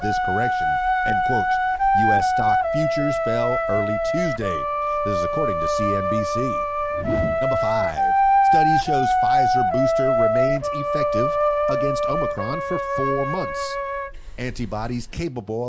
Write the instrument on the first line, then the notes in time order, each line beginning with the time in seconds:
flute
0.00 F#5
1.78 G5
2.19 F#5
2.62 E5
4.40 D5
7.03 E5
7.95 G5
8.84 F#5
9.70 E5
10.60 D5
12.36 C#5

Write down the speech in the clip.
this correction end quote U.S. stock futures fell early Tuesday. This is according to CNBC. Number five, study shows Pfizer booster remains effective against Omicron for four months. Antibodies capable